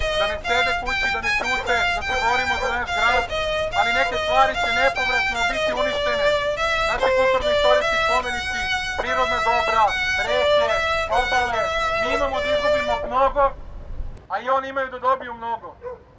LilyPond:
\new Staff \with { instrumentName = "violin" } { \time 4/4 \tempo 4 = 146 dis''4 f''4 g''4 gis''8 g''8 | f''4 g''2 f''4 | dis''4 f''4 dis''4 f''4 | g''4 f''8 dis''8 d''2 |
e''4 c''4 d''4 e''4 | fis''2 e''2 | fis''4 d''4 e''4 fis''4 | e''2 d''2 | }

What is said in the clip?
da ne sede kući, da ne ćute, da se borimo za naš grad, ali neke stvari će nepovratno biti uništene. Naši kulturno-istorijski spomenici, prirodna dobra, reke, obale, mi imamo da izgubimo mnogo, a i oni imaju da dobiju mnogo.